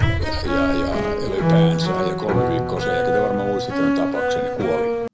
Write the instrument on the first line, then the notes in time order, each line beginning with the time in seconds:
double bass
0.00 E4
0.22 D#4
0.46 C#4
0.94 G#3
1.41 E3
1.84 F#3
2.32 B2
2.78 B3
3.70 C#4
4.13 B3
4.61 A#3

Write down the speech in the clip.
ja, ja, ja löi päänsä ja kolme viikkoa sen jälkeen, te varmaan muistatte tämän tapauksen, niin kuoli.